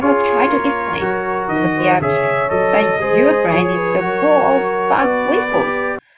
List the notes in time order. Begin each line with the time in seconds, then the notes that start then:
0.00 C#4 F4 G#4 C#5
0.47 A#3 A#4
1.00 F#3 F#4
1.48 D#3 D#5
1.75 C5
2.00 C#3 G#4 C#5 E5
2.49 F#3 A4 D#5
2.99 G#3 G#4 C5
3.49 F3 C#5
3.75 B4
3.99 F#3 F#4 A#4
4.97 B3 B4 D5
5.51 G4